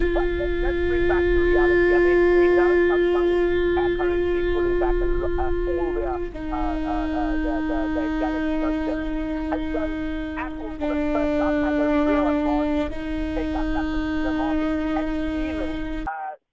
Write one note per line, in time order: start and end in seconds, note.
0.00 6.32 F4
6.33 10.79 D#4
10.79 12.89 D4
12.89 16.05 D#4